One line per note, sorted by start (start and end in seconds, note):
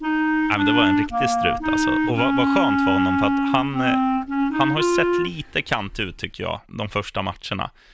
0.00 0.53 D#4
0.54 1.07 D4
1.10 1.60 A#3
1.60 2.13 D#4
2.13 3.71 C#4
3.71 4.24 C4
4.27 4.50 C#4
4.50 4.76 D#4
4.76 5.29 F4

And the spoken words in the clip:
Nej, men det var en riktig strut alltså. Och vad, vad skönt för honom, för att han, eh, han har sett lite kant ut tycker jag, de första matcherna.